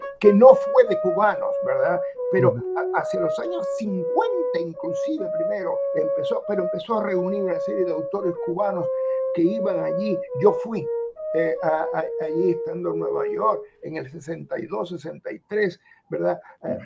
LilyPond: \new Staff \with { instrumentName = "horn" } { \time 4/4 \tempo 4 = 140 cis''8 c''8 cis''4 dis''4 cis''4~ | cis''4 b'4 fis'4 dis''4 | cis''4 b'2 cis''4 | dis''4 cis''2 dis''4 |
cis''2. c''8 ais'8 | c''2 cis''2 | b'4 ais'4 dis''4 cis''8 b'8 | ais'2 gis'2 | }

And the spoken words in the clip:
que no fue de cubanos, ¿verdad? Pero hacia los años 50 inclusive primero empezó, pero empezó a reunir una serie de autores cubanos que iban allí. Yo fui eh, allí estando en Nueva York en el 62, 63, ¿verdad?